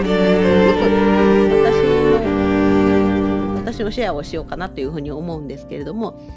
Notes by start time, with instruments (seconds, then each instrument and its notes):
0.00 cello F#3, viola D4, violin A4 D5
0.42 violin C5
0.77 cello G3, violin A#4
1.15 violin G4
1.49 cello D3, violin A4
1.86 violin F#4
2.04 viola C4
2.22 cello G2, viola A#3, violin D4 G4